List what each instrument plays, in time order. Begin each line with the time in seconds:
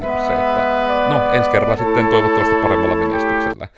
0.00 bassoon G#3, clarinet B3, oboe B4, flute E5
0.88 flute D5
1.76 bassoon A3, clarinet E4, oboe A4, flute C#5
3.11 oboe G4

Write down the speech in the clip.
niin kuin se, että no ensi kerralla sitten toivottavasti paremmalla menestyksellä.